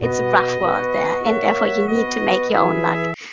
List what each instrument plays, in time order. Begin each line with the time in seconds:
0.00 tuba B2, trombone B3, horn F#4, trumpet D#5
0.60 tuba B3, trombone F#4, horn B4
1.25 tuba A#3, horn C#5, trumpet E5
1.87 tuba B3, horn B4, trumpet D#5
2.52 tuba E3, trombone G#4, trumpet E5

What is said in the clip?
It's a rough world there, and therefore you need to make your own luck.